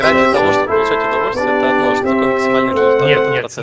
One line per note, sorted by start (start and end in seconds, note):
0.00 0.35 C4
0.00 0.68 G4
0.00 0.34 E5
0.34 0.69 B3
0.34 0.66 D4
0.34 0.68 D5
0.66 1.33 A3
0.66 1.34 E4
0.66 1.37 A4
0.66 1.36 C5
1.33 2.01 B3
1.33 2.05 D4
1.33 2.04 D5
1.39 2.69 G4
2.03 2.71 C4
2.03 3.39 C4
2.03 2.73 E5
2.69 3.39 A3
2.69 3.37 C5
2.69 3.39 F#5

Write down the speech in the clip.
играть для того, чтобы получать удовольствие, это одно. Что такое максимальный результат? Нет, это нет, процесс.